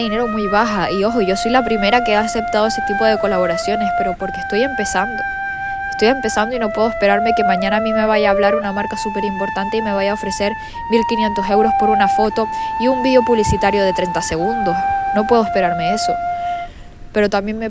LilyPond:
\new Staff \with { instrumentName = "flute" } { \time 4/4 \tempo 4 = 115 dis''2 f''2~ | f''4 g''4 e''4 f''4 | g''1~ | g''8 e''4 f''4 e''4 d''8~ |
d''8 a''2.~ a''8~ | a''8 ais''4. g''4. a''8~ | a''2.~ a''8 g''8~ | g''4. f''2~ f''8 | }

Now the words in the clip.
dinero muy baja. Y ojo, yo soy la primera que ha aceptado ese tipo de colaboraciones, pero porque estoy empezando. Estoy empezando y no puedo esperarme que mañana a mí me vaya a hablar una marca súper importante y me vaya a ofrecer 1.500 euros por una foto y un vídeo publicitario de 30 segundos. No puedo esperarme eso pero también me